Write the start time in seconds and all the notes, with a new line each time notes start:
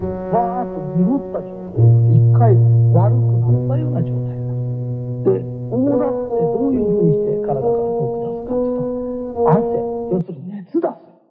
0.00 F#3
1.76 A#2
3.46 B2
5.89 B3
6.29 A#3
6.74 G#3
7.60 A#3
8.47 B3
9.34 A#3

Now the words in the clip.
わーっと濁った状態だから、一回悪くなったような状態。で、主だってどういうふうにして体から毒出すかっていうと、汗、要するに熱出す。